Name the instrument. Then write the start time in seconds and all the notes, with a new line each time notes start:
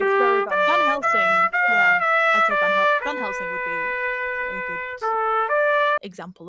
trumpet
0.00 G4
0.50 D5
1.02 E5
1.52 F5
2.00 E5
2.50 D5
3.00 B4
5.01 A4
5.48 D5